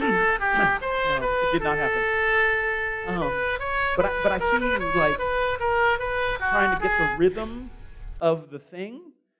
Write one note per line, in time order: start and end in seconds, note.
0.00 0.39 A4
0.39 0.79 G4
0.81 1.21 C5
1.21 1.59 B4
1.59 3.19 A4
3.20 3.59 B4
3.59 3.98 C#5
3.98 4.38 B4
4.39 4.59 A#4
4.60 4.79 B4
4.79 5.18 C#5
5.18 5.58 B4
5.59 5.99 A#4
5.99 6.39 B4
6.39 6.79 F#4
6.80 7.20 G#4